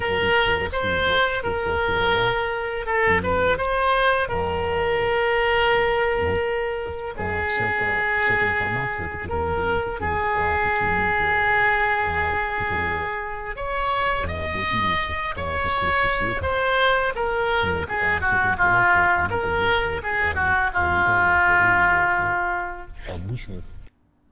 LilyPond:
\new Staff \with { instrumentName = "oboe" } { \time 4/4 \tempo 4 = 84 ais'4 c''4 ais'2 | a'8 b'8 c''4 ais'2~ | ais'2 gis'2~ | gis'4 ais'4 gis'2~ |
gis'2. cis''4 | dis''4. cis''4. c''4 | ais'4 gis'8 fis'8 f'4 ais'4 | gis'8 fis'8 f'2. | }